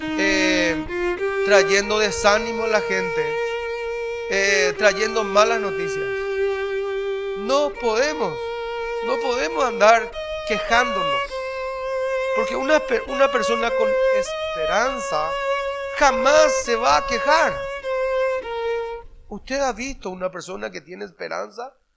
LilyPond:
\new Staff \with { instrumentName = "violin" } { \time 4/4 \tempo 4 = 101 dis'4. f'8 g'4 ais'4~ | ais'2.~ ais'8 gis'8 | g'1~ | g'4 ais'2.~ |
ais'4 dis''4 cis''4 c''4~ | c''2 cis''4 c''4 | dis''4 cis''2 c''4 | cis''2 c''4 ais'4 | }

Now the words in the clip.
eh, trayendo desánimo a la gente, eh, trayendo malas noticias. No podemos, no podemos andar quejándonos. Porque una, una persona con esperanza jamás se va a quejar. ¿Usted ha visto una persona que tiene esperanza